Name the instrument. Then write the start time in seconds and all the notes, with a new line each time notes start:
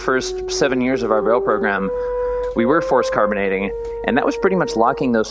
horn
0.00 F#4
0.88 G4
1.73 B4
2.54 C5
3.43 A#4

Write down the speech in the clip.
first seven years of our barrel program, we were forced carbonating, and that was pretty much locking those